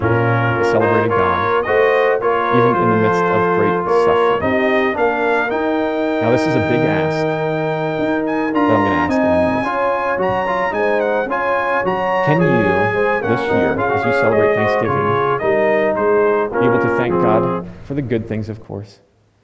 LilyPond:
<<
  \new Staff \with { instrumentName = "trumpet" } { \time 4/4 \tempo 4 = 109 ais'4. c''8 cis''4 dis''4 | cis''4 c''2 cis''4 | dis''4 f''4 g''2~ | g''2. gis''8 ais''8~ |
ais''8 gis''2 ais''4 gis''8 | fis''8 gis''4 ais''4 gis''4. | fis''4 f''4 dis''4 cis''4 | dis''4 c''4 ais'4 gis'4 | }
  \new Staff \with { instrumentName = "horn" } { \time 4/4 f'2 ais'4 c''4 | ais'4 a'2 ais'4 | g'4 ais'2.~ | ais'1~ |
ais'8 dis''4 cis''2 c''8~ | c''8 cis''2. c''8 | ais'4 gis'8 cis''4 c''8 gis'4 | ais'4 gis'4 f'2 | }
  \new Staff \with { instrumentName = "trombone" } { \time 4/4 cis'4. dis'8 f'4 fis'4 | f'1 | dis'4 d'4 dis'2~ | dis'2.~ dis'8 f'8~ |
f'8 dis'4 f'4 fis'8 f'8 dis'8~ | dis'8 f'4 fis'4 gis'4. | cis'8 dis'8 f'16 fis'16 gis'4 fis'8 f'4 | dis'2 cis'4 c'4 | }
  \new Staff \with { instrumentName = "tuba" } { \time 4/4 ais,4 ais2 a4 | ais4 f2 ais4 | c'4 ais4 dis'2 | dis2~ dis8 dis'4 d'8~ |
d'8 c'4 cis'4 fis4 gis8~ | gis8 cis'4 fis4 f8 fis8 gis8 | ais8 c'8 cis'4 gis4 cis4 | g4 gis4 ais4 f4 | }
>>